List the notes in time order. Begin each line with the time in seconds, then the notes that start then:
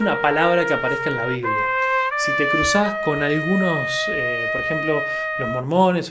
0.00 A#4
1.43 C5
2.10 D5
2.82 D#5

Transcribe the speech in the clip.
una palabra que aparezca en la Biblia. Si te cruzas con algunos, eh, por ejemplo, los mormones